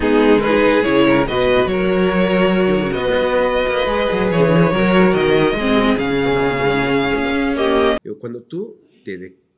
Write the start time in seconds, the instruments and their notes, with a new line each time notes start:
0.00 cello G#3, viola B3, violin D#4 G#4
0.41 viola D#4, violin G#4 B4
0.82 cello C#3, viola E4, violin C#5
1.08 violin A#4
1.27 cello B2, viola F#4, violin B4 D#5
1.65 cello F#3, violin A#4 C#5
2.91 cello B3, violin B4 D#5
3.68 cello A#3
3.86 cello G#3, viola G#4
4.12 cello F#3
4.31 cello E3, violin C#5
4.71 cello F#3, viola F#4, violin A#4
5.13 cello D#3, violin D#5
5.53 cello G#3, violin G#4
5.60 viola C4
5.97 cello C#3, viola C#4, violin F5
7.14 cello C#4
7.55 viola A#3, violin G4 D#5